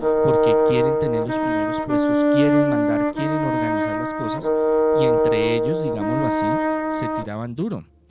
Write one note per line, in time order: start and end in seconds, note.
0.00 1.26 D#3
1.27 1.87 D#4
1.87 3.13 D4
3.15 4.41 D#4
4.42 5.98 D#3
5.98 7.24 D#4